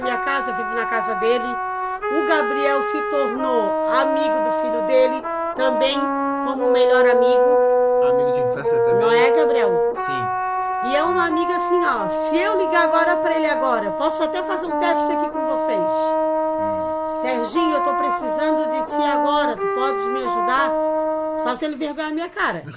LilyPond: \new Staff \with { instrumentName = "trombone" } { \time 4/4 \tempo 4 = 89 fis'2. gis'4~ | gis'4 dis'2~ dis'8. e'16~ | e'16 dis'8 cis'4 b2~ b16~ | b8. ais2 fis'4~ fis'16~ |
fis'8. f'4 dis'2~ dis'16~ | dis'4.~ dis'16 d'4 dis'4~ dis'16~ | dis'2 f'4 dis'4 | d'4 g'4 f'8 dis'4. | }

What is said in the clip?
minha casa, eu vivo na casa dele. O Gabriel se tornou amigo do filho dele, também como melhor amigo. Amigo de infância também. Não é, Gabriel? Sim. E é uma amiga assim, ó. Se eu ligar agora pra ele agora, posso até fazer um teste aqui com vocês. Serginho, eu tô precisando de ti agora. Tu podes me ajudar? Só se ele vergonhar a minha cara.